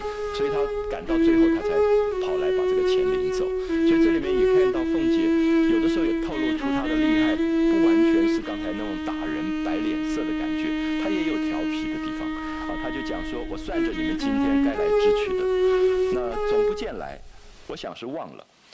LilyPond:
\new Staff \with { instrumentName = "viola" } { \time 4/4 \tempo 4 = 114 gis'2 e'4 gis'4 | fis'2. e'4 | fis'4 e'2. | dis'8 cis'8 dis'4 e'2 |
dis'1~ | dis'1~ | dis'2 e'8 dis'8 cis'4 | gis'4 fis'2 gis'4 | }